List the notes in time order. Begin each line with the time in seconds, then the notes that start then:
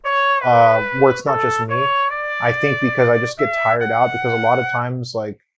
0.03 C#5
0.40 B4
1.26 A4
1.68 C#5
2.10 D5
3.37 E5
3.80 F#5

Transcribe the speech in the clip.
uh, where it's not just me. I think because I just get tired out because a lot of times like